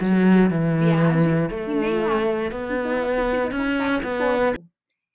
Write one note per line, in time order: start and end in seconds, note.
0.00 0.50 F#3
0.50 1.49 E3
1.49 2.51 A3
2.51 3.51 B3
3.51 4.02 C#4
4.03 4.53 B3